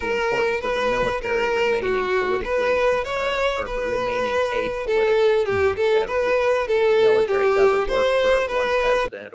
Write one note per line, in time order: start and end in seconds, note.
0.00 0.60 A#4
0.60 1.21 B4
1.21 1.81 A#4
1.81 2.42 F#4
2.44 3.04 B4
3.04 3.64 C#5
3.66 4.87 B4
4.87 5.45 A4
5.45 5.75 G4
5.76 6.06 A4
6.07 6.67 B4
6.67 7.27 A4
7.27 7.88 G4
7.88 8.47 C5
8.47 9.08 B4